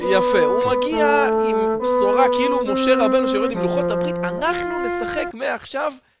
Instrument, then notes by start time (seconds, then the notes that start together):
bassoon
0.00 B3
0.91 A3
1.78 B3
2.64 C4
3.53 F3
4.44 F4